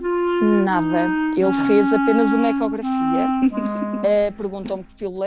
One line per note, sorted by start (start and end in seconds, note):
0.00 0.68 F4
0.68 1.37 D#4
1.37 2.77 C#4
2.79 3.48 C4
3.48 4.17 G#3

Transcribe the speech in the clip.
Nada. Ele fez apenas uma ecografia, uh, perguntou-me que pílula